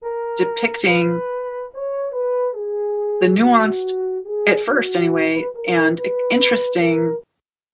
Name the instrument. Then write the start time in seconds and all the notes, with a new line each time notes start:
horn
0.02 A#4
0.85 B4
1.74 C#5
2.12 B4
2.53 G#4
3.40 F#4
4.24 G#4
4.68 F#4
5.33 B4
5.54 A#4
5.96 B4
6.79 A#4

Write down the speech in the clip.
depicting the nuanced, at first anyway, and interesting